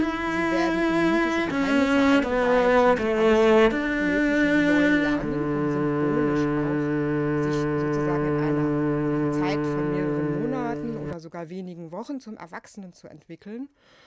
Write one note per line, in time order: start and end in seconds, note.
0.00 1.48 E4
1.50 2.23 C#4
2.23 2.97 B3
2.98 3.70 A3
3.70 5.19 D4
5.21 11.13 D3